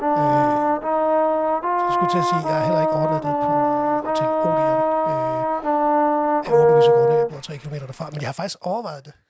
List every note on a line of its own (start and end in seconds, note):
0.00 0.81 D4
0.81 1.62 D#4
1.62 2.43 F4
2.43 3.22 D#4
3.22 4.03 D4
4.05 5.62 D#4
5.62 6.43 D4
6.48 7.29 A#3